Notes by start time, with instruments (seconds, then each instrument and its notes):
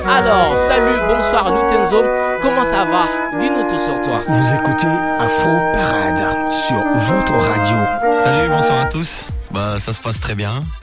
0.00 bassoon F#3, saxophone F#4, trumpet A#4, flute C#5
0.47 bassoon B3, trumpet B4, flute D#5
0.73 bassoon A#3
0.95 bassoon G#3, saxophone G#4, flute E5
1.41 bassoon A#3, saxophone C#4, trumpet C#5, flute F#5
1.90 bassoon B3, saxophone F#4, trumpet B4, flute D#5
2.37 bassoon E3, saxophone E4, flute G#5
2.83 bassoon D#4
3.30 bassoon D4, saxophone F4, trumpet A#4
4.22 saxophone D#4, bassoon D#4, flute G5
5.16 bassoon D#3
6.59 bassoon D#4
6.82 bassoon D4
7.06 bassoon C4, trumpet C5
7.30 bassoon A#3
7.54 bassoon G#3, flute F5
8.00 bassoon A#3, saxophone D4, trumpet A#4
8.44 bassoon D#3, saxophone A#3, flute G5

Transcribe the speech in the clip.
Alors, salut, bonsoir Lutenzo, comment ça va? Dis-nous tout sur toi. Vous écoutez Afro Parade sur votre radio. Salut, bonsoir à tous. Bah, ça se passe très bien.